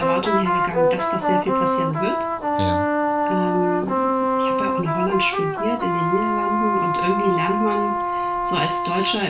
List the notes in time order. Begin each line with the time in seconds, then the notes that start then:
0.00 C4
0.25 E4
0.45 F4
0.73 B3
0.98 E4
1.21 D4
1.46 C4
1.94 E4
2.41 D4
3.88 C4
4.85 E4
5.10 F4
5.32 G4
5.56 E4
5.79 F4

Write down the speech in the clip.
Erwartung hergegangen, dass das sehr viel passieren wird. Ja. Ähm, ich habe ja auch in Holland studiert, in den Niederlanden und irgendwie lernt man so als Deutscher